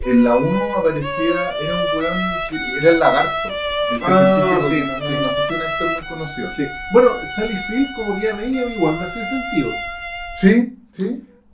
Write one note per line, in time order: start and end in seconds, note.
0.02 1.01 B4
1.01 1.50 C#5
1.50 2.00 D5
2.00 2.50 E5
2.52 3.01 F#5
3.01 3.49 E5
3.49 3.99 D5
4.00 5.00 E5
5.00 5.49 D5
5.49 5.99 E5
6.02 8.52 F#5
8.53 10.51 F5